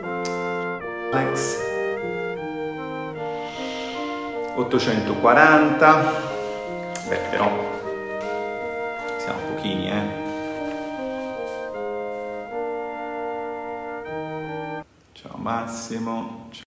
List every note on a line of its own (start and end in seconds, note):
0.00 0.78 F3
0.00 0.82 C4
0.00 0.81 A4
0.00 0.80 F5
0.80 1.19 A#3
0.80 2.75 A#3
0.80 1.59 F4
0.80 1.58 D5
1.19 1.58 G#3
1.58 1.97 G3
1.58 1.97 G4
1.58 1.96 D#5
1.96 2.37 F3
1.96 2.36 G#4
1.96 2.35 F5
2.36 3.15 D#3
2.36 5.50 A#4
2.36 3.14 G5
2.75 3.14 C4
3.14 3.54 A#3
3.14 3.53 D4
3.14 4.69 F5
3.53 3.95 C4
3.53 3.92 D#4
3.93 4.32 D4
3.93 4.32 F4
4.32 4.71 A#3
4.32 4.69 D4
4.69 7.03 D#4
4.69 5.09 D#4
4.69 6.25 G5
5.09 5.48 D4
5.48 5.87 C4
5.48 7.03 C5
5.89 6.28 A#3
6.28 6.66 G#3
6.28 7.84 F5
6.66 7.05 F3
7.03 7.43 A#3
7.03 7.81 D4
7.03 10.93 A#4
7.43 7.82 G#3
7.81 8.20 G3
7.81 8.98 D#4
7.81 8.22 D#5
8.20 8.59 G#3
8.20 9.37 F5
8.60 9.38 A#3
8.99 9.38 D4
9.37 10.14 D#3
9.37 12.50 D#4
9.37 11.71 G5
10.14 10.53 D#4
10.57 10.96 D4
10.94 11.35 C4
10.94 12.48 C5
11.35 11.72 A#3
11.72 12.50 G#3
11.72 14.04 F5
12.48 14.06 A#3
12.48 14.04 D4
12.48 14.82 A#4
14.04 14.83 D#3
14.04 14.43 D#4
14.04 14.82 G5
14.46 14.83 D4